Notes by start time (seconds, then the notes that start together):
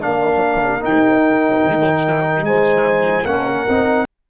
0.00 A#3 D4 A#4 F5
0.80 D#4 G5
1.64 D#3
2.41 G#3 C5 G#5
3.24 A#3 C#4 A#4 F#5
3.67 C4 D#4